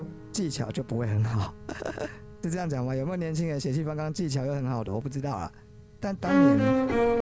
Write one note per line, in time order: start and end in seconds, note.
0.00 6.25 G#3
6.27 6.57 C#4
6.57 6.89 C4
6.90 7.20 A#3